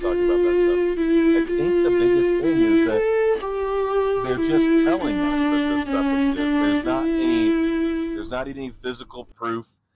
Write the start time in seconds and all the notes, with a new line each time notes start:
0.00 F4
0.96 E4
1.47 F4
2.43 E4
2.90 A4
3.40 G4
4.37 E4
5.01 D4
5.86 C#4
6.36 D4
6.83 E4